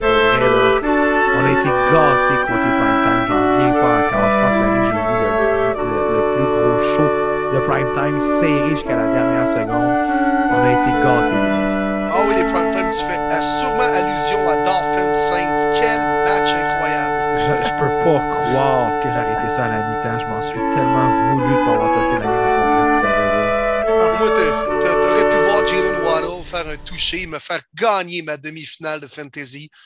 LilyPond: <<
  \new Staff \with { instrumentName = "flute" } { \time 4/4 \tempo 4 = 73 e''4 a''4 g''2 | fis''4 e''2 d''4~ | d''2~ d''8. e''4 fis''16~ | fis''4.~ fis''16 e''2 fis''16~ |
fis''1~ | fis''1~ | fis''4 a''4 gis''4 fis''4 | e''4. d''2~ d''8 | }
  \new Staff \with { instrumentName = "oboe" } { \time 4/4 c''8 b'8 a'4 d''4 e''4~ | e''8 d''4. cis''4 a'4~ | a'1~ | a'8. b'2 a'4~ a'16~ |
a'1~ | a'1~ | a'2 b'8 cis''8 d''4~ | d''4 cis''4 a'2 | }
  \new Staff \with { instrumentName = "clarinet" } { \time 4/4 a'8 g'8 fis'2 e'4 | fis'8 a'8 b'8 e'8 a'8 g'8 fis'4~ | fis'2~ fis'8. e'4 d'16~ | d'2~ d'8. cis'4 d'16~ |
d'1~ | d'1~ | d'4 e'4 d'8 e'8 fis'8 d'8 | b'4 a'4 fis'2 | }
  \new Staff \with { instrumentName = "bassoon" } { \time 4/4 a4 d'8 cis'8 b4 cis'4 | d'4 g4 a4 d4~ | d4.~ d16 d'4 cis'4 d'16~ | d'16 cis'8 b8 a8 g4 a4 d16~ |
d1~ | d1~ | d4 cis'4 b4 a4 | gis4 a4 d2 | }
>>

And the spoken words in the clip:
Pour vrai, là, on a été gâtés côté prime time. J'en reviens pas encore. Je pense que c'est l'année que j'ai vu le, le, plus gros show de prime time serré jusqu'à la dernière seconde. On a été gâtés, les boys. Ah oui, les prime time, tu fais euh, sûrement allusion à Dolphins Saints. Quel match incroyable! Je, ne peux pas croire que j'ai arrêté ça à la mi-temps. Je m'en suis tellement voulu de ne pas avoir fait la game au complet, si tu savais, Will. Ah. Moi, tu aurais pu voir Jalen Waddle faire un toucher, me faire gagner ma demi-finale de fantasy.